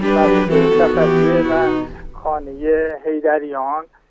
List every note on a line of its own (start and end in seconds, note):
0.00 0.24 G3
0.00 0.48 D4
0.00 0.49 G4
0.00 0.49 B4
0.26 0.47 F#3
0.47 0.71 E3
0.47 0.72 C4
0.47 1.20 F#4
0.47 0.95 A4
0.72 0.95 D#3
0.72 1.91 B3
0.95 1.42 E3
0.95 1.42 G4
1.22 1.63 E4
1.42 1.89 B2
1.42 1.90 F#4
1.63 1.87 D#4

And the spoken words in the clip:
که مربوط دوره صفویه و خانه هیدریان